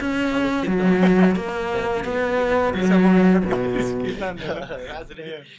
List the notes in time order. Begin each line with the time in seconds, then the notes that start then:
0.00 C#4
0.67 F#3
1.35 A#3
2.04 B3
2.74 F#3
3.44 B2